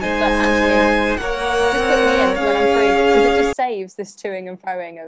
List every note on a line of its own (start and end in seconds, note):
0.00 1.17 G#3
0.00 1.18 D#4
0.00 1.19 C5
0.00 1.16 G#5
1.16 1.76 A#3
1.16 2.38 A#4
1.16 3.53 C#5
1.16 2.34 F#5
1.77 2.35 C4
2.35 3.52 C#4
2.35 3.53 G#4
2.35 3.53 F5